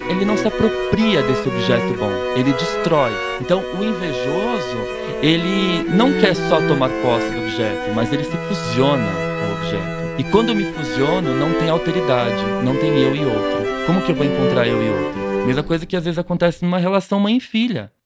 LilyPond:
<<
  \new Staff \with { instrumentName = "violin" } { \time 4/4 \tempo 4 = 123 b'8 cis''8 dis''4 e''4 cis''4 | dis''4 e''4 fis''4 dis''4~ | dis''2. e''4 | fis''4 g''4 fis''2~ |
fis''4 e''2.~ | e''4 g''4 fis''4 e''4 | d''2 c''4 d''4 | e''4 d''4 c''4 b'4 | }
  \new Staff \with { instrumentName = "violin" } { \time 4/4 fis'4 b'2 ais'4 | b'2 cis''4 b'4~ | b'1 | a'4 g'4 c''4 b'4~ |
b'1~ | b'2~ b'8 a'8 g'8 a'8 | b'2 a'4 g'4~ | g'4 a'4 g'8 fis'8 g'4 | }
  \new Staff \with { instrumentName = "viola" } { \time 4/4 dis'8 e'8 fis'4 gis'4 fis'4~ | fis'4 gis'4 fis'2~ | fis'2. e'4~ | e'8 dis'8 e'2. |
dis'4 gis'2.~ | gis'4 e'4 dis'4 e'4 | fis'4 g'4 e'4 d'4 | c'4. a8 d'2 | }
  \new Staff \with { instrumentName = "cello" } { \time 4/4 b,4 b8 ais8 gis4 fis4 | b4 ais8 gis8 ais4 b4~ | b2 a4 gis4 | fis4 e4 a4 b4~ |
b4 e2.~ | e2 b4 c'4 | b4 g4 a4 b4 | c'4 fis4 d4 g4 | }
>>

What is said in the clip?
Ele não se apropria desse objeto bom, ele destrói. Então, o invejoso, ele não quer só tomar posse do objeto, mas ele se fusiona ao objeto. E quando eu me fusiono, não tem alteridade, não tem eu e outro. Como que eu vou encontrar eu e outro? Mesma coisa que às vezes acontece numa relação mãe filha.